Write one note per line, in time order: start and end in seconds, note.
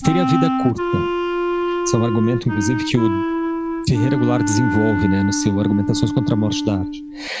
0.01 0.74 C4
0.74 2.44 F4
2.44 2.92 D#4
2.92 3.89 E4
3.89 7.27 D4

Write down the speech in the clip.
teria vida curta. Esse é um argumento, inclusive, que o Ferreira Goulart desenvolve né, no seu Argumentações contra a Morte da Arte.